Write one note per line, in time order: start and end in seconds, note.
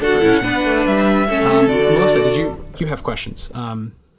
0.00 0.21 D4
0.00 0.21 F#4
0.00 0.42 A4
0.00 0.86 F#5
0.21 0.44 C#4
0.21 0.42 E4
0.42 0.65 B3
0.42 1.27 D4
0.42 1.27 B4
0.65 0.86 A3
0.86 1.28 G3
0.86 1.68 E5
1.28 1.67 A3
1.28 1.69 C#4
1.28 2.56 A4
1.67 2.51 D3
1.67 2.54 F#4
1.67 2.53 D5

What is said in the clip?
different regions. Um, Melissa, did you you have questions? Um,